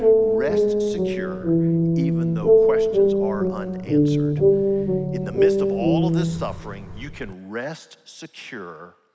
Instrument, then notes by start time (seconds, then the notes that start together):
tuba
0.00 A3
0.48 G#3
0.96 F#3
1.43 E3
2.44 A3
2.93 G3
3.38 F#3
3.88 D3
4.39 G3
4.86 F#3
5.36 G3
5.81 E3